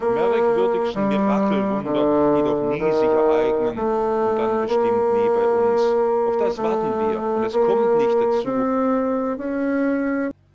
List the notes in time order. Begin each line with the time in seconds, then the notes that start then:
0.00 A#3
0.94 G3
1.83 D3
2.78 D#3
3.75 A3
4.67 A#3
6.56 A3
7.52 A#3
8.43 C4
9.37 C#4